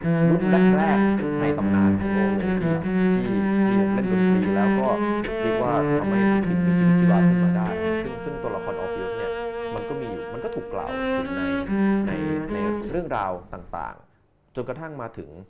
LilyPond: \new Staff \with { instrumentName = "cello" } { \time 4/4 \tempo 4 = 149 e4 fis4 g4 d4 | g,4 g4 fis8 e8 fis4 | g2 fis4 g4 | gis4 a4 d4 g4 |
f2. a4 | ais1~ | ais2. c'4 | cis'4 g4 dis4 gis4 | }